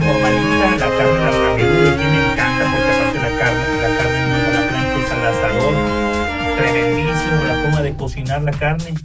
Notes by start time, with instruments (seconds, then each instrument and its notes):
0.00 cello G#3, viola D#4, violin C5 G#5
0.40 violin C#5
0.78 cello C4, viola G#4, violin C5 D#5
1.19 viola G4, violin A#4
1.58 cello C#4, viola F4, violin G#4 F5
1.97 viola D#4, violin A#4 G5
2.36 cello C4, violin C5 G#5
2.78 cello C#4
3.13 cello D#4, violin A#4 G5
4.30 cello D4
4.71 cello C4, violin C5
5.08 cello A#3
5.48 cello G#3, violin F5
6.26 cello A#3, viola D4, violin A#4
7.04 cello D#3, viola A#3, violin G5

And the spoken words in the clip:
normalita, la carne, a mí el Burger King me encanta porque aparte la carne, la carne no es a la plancha, es al asador. Tremendísimo la forma de cocinar la carne